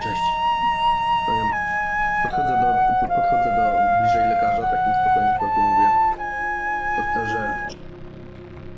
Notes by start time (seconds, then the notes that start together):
0.00 A#5
1.51 G#5
2.30 F#5
3.08 F5
4.60 F#5
5.38 A5
6.17 G#5